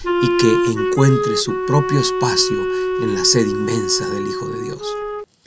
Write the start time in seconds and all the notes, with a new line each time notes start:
0.04 F4
0.74 F#4
0.95 G#4
1.45 F#4
4.76 G#4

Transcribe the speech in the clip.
y que encuentre su propio espacio en la sed inmensa del Hijo de Dios.